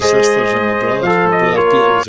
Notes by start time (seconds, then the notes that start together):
0.00 G#3 G#4 C5 D#5
1.01 F3 A4 F5
1.31 D#5
1.51 A#3 F4 A#4 C#5